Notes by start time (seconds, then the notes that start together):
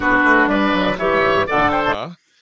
0.00 B3 D4 F#4 B4
0.24 A3
0.47 G3 B4 D5
0.74 F#3
0.97 E3 G4 C#5 E5
1.47 D3 A4 D5 F#5
1.70 C5 G5
1.84 A5